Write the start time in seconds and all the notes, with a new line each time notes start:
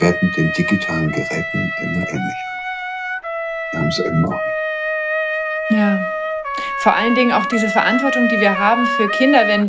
0.00 D#5
1.07 E5
2.14 F#5
3.22 E5
4.30 D#5
6.44 C#5
7.51 E5
8.04 D#5
8.55 C#5
9.07 D#5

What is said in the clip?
werden den digitalen Geräten immer ähnlicher. Wir haben es eben auch nicht. Ja. Vor allen Dingen auch diese Verantwortung, die wir haben für Kinder, wenn